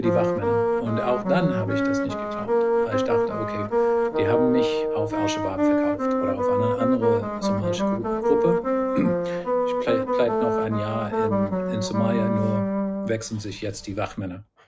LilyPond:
\new Staff \with { instrumentName = "bassoon" } { \time 4/4 \tempo 4 = 146 f4 ais4 gis4 fis4 | cis'4 gis4 ais4 c'8 ais8 | gis4 ais4 dis2~ | dis8 dis'4 d'4 c'4 b8~ |
b8 c'8 ais8 gis8 g8 f8 g8 a8 | ais4 c'4 f4 b4 | c'8 b8 a4 gis4 a8 g8 | fis4 g2. | }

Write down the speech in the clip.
die Wachmänner. Und auch dann habe ich das nicht geglaubt. Ich dachte, okay, die haben mich auf Al-Shabaab verkauft oder auf eine andere somalische Gruppe. Ich bleib noch ein Jahr in, in Somalia, nur wechseln sich jetzt die Wachmänner.